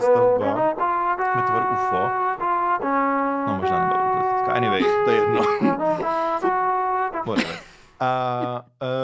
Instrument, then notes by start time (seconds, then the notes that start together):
trombone
0.00 B3
0.41 C#4
0.55 D#4
0.79 F4
1.18 F#4
2.40 F4
2.82 C#4
3.61 F#4
4.80 G#4
5.60 C#4
5.79 D#4
6.01 E4
6.42 F#4
7.13 E4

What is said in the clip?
stavba ve tvaru UFO. No možná nebyla brutalistická, anyway, to je jedno. Fut, whatever. A